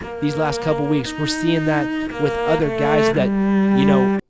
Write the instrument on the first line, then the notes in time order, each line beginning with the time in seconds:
cello
0.01 A#3
1.04 D#4
2.10 A#3
2.62 A3
3.15 G3